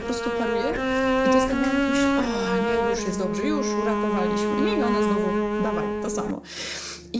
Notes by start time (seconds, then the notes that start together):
0.00 A#3
0.76 C4
1.51 C#4
2.23 A#3
2.97 G#3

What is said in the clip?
prostu paruje i to jest ten moment, myślisz, o nie, już jest dobrze, już uratowaliśmy, nie? I ona znowu, dawaj, to samo.